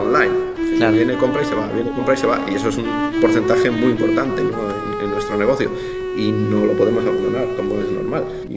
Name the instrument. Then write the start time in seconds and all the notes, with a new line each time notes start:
viola
0.00 F#4
0.56 E4
1.11 D4
1.69 C#4
2.84 D4
3.12 E4
3.40 F#4
3.69 D#4
3.96 E4
4.25 F#4
4.52 G#4
5.64 F#4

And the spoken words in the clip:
online. Claro. Viene, compra y se va, viene, compra y se va. Y eso es un porcentaje muy importante ¿no? en, en nuestro negocio. Y no lo podemos abandonar, como es normal. Y